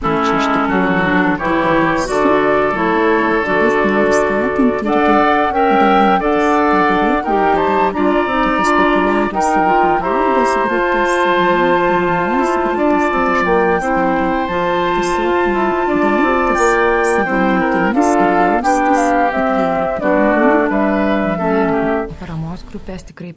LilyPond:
<<
  \new Staff \with { instrumentName = "flute" } { \time 4/4 \tempo 4 = 87 a'2 cis''4 d''4 | cis''4 d''2 fis''4 | g''4 fis''4. g''8 a''8 ais''8~ | ais''4. g''4 ais''4 a''8~ |
a''2.~ a''8 g''8~ | g''4 a''2. | g''2 f''4 g''8 f''8 | e''4 d''4 e''2 | }
  \new Staff \with { instrumentName = "oboe" } { \time 4/4 e'4 fis'4 g'4 a'4~ | a'2. d''4 | e''4 d''4. ais'8 c''8 d''8~ | d''4. ais'4 c''4.~ |
c''2~ c''8 d''4. | c''2. d''4~ | d''4 c''8 ais'8 a'4 g'4~ | g'4 fis'4 b'4 a'8 g'8 | }
  \new Staff \with { instrumentName = "clarinet" } { \time 4/4 cis'4. d'8 e'4 fis'4 | e'4 fis'2 a'4 | ais'4 a'4. g'4 f'8 | dis'8 f'4 dis'8 f'8 g'4 f'8~ |
f'1 | e'4 f'2.~ | f'4 e'4 f'4 d'4 | c'4 d'2 cis'4 | }
  \new Staff \with { instrumentName = "bassoon" } { \time 4/4 a8 gis8 fis4 e4 d4 | a4 d2 d'4 | cis'4 d'4. dis'4 d'8 | c'8 d'4 dis'4 e'4 f'8~ |
f'8 f4 f'8 e'8 d'8 c'8 ais8 | c'4 f4 f'8 e'8 d'8 c'8 | ais4 c'4 d'4 b4 | c'4 b8 a8 g4 a4 | }
>>